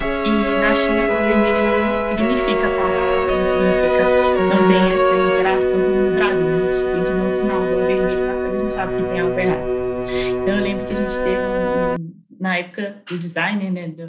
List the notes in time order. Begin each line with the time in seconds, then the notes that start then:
0.00 C#4 G#4 C#5 E5
1.08 G#3 B4
2.18 A#3 F#4 C#5
3.27 B3 D#5
3.81 B4
4.35 F#3 A#4 C#5
4.90 A#3 C#5
5.43 B3 B4 D#5
8.71 B2
10.92 B3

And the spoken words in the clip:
E na China, cor vermelha não significa parar, não significa, não tem essa interação como no Brasil, né? A gente, se a gente vê um sinalzão vermelho na tela, a gente sabe que tem algo errado. Então, eu lembro que a gente teve, um, um na época do designer, né, do,